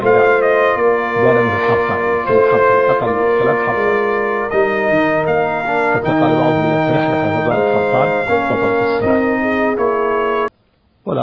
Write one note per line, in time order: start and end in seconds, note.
0.00 0.75 A3
0.00 4.50 F4
0.00 0.77 C5
0.00 0.41 F5
0.41 0.77 D#5
0.75 2.25 A#3
0.75 2.26 D5
0.81 2.25 A#4
2.25 3.02 A3
2.25 3.00 C5
2.25 3.01 C5
3.02 3.75 A#3
3.02 7.52 A#4
3.02 4.50 D5
3.75 4.50 G#3
4.50 4.89 G3
4.50 5.64 D#4
4.50 5.25 D#5
4.89 5.25 D#3
5.25 6.00 A#3
5.25 6.02 F5
5.65 6.01 D4
6.01 7.50 D#3
6.01 8.26 D#4
6.01 7.51 G5
7.50 8.25 G#3
7.50 8.27 C5
7.50 9.01 F5
8.28 9.03 A#3
8.28 9.03 C#4
8.28 9.41 A#4
9.01 9.77 C4
9.01 9.76 D#4
9.01 9.76 D#5
9.41 10.48 G#4
9.76 10.48 A#3
9.76 10.48 E4
9.76 10.48 C#5